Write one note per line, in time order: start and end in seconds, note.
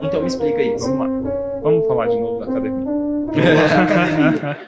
0.01 0.20 C#4
0.20 0.39 C4
0.39 0.80 A#3
0.83 1.24 C4
1.24 1.62 C#4
1.62 2.02 A3
2.02 2.43 A#3
2.47 2.85 C4
2.85 3.26 D4
3.27 3.68 D#4
3.69 4.09 D#3
4.09 4.37 D#4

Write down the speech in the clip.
Então me explica isso. vamos lá. Vamos falar de novo da academia. Academia.